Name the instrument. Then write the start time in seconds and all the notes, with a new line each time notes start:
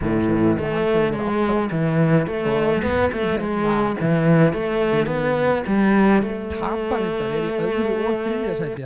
cello
0.01 A2
0.58 A3
1.13 G#3
1.71 E3
2.26 A3
2.82 B3
3.12 A3
3.39 G#3
4.00 E3
4.53 A3
5.06 B3
5.66 G3
6.22 A3